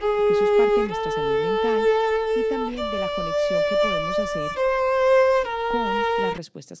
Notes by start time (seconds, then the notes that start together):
0.00 G#4
0.89 A4
2.76 D5
4.56 C5
5.44 A#4